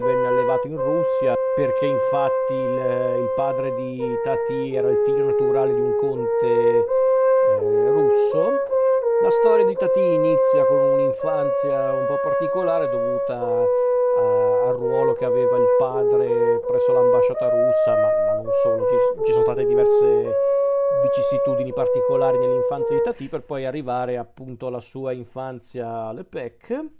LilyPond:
\new Staff \with { instrumentName = "horn" } { \time 4/4 \tempo 4 = 83 b'4 c''2.~ | c''4. ais'4 gis'4.~ | gis'8 ais'4 c''4 gis'4 cis''8 | c''8 ais'4 c''2 cis''8~ |
cis''2~ cis''8 b'4.~ | b'8 ais'8 b'4 gis'8 ais'8 b'4 | dis''4. cis''8 b'8 a'8 gis'4 | cis''2 b'4. ais'8 | }